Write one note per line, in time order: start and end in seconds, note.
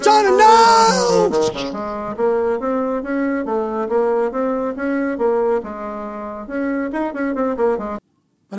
0.00 0.22 C#4
0.25 0.44 B3
0.44 0.64 A#3
0.64 0.86 G#3
0.86 1.07 F#3
1.07 1.28 F3
1.30 1.51 D#3
1.53 1.72 C#3
1.72 2.15 G#3
2.16 2.59 A#3
2.59 3.02 C4
3.02 3.45 C#4
3.45 3.88 A3
3.88 4.31 A#3
4.31 4.75 C4
4.75 5.18 C#4
5.18 5.61 A#3
5.63 6.47 G#3
6.47 6.90 C#4
6.92 7.13 D#4
7.13 7.34 C#4
7.34 7.56 C4
7.56 7.78 A#3
7.78 7.99 G#3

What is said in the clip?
Jonah. No! But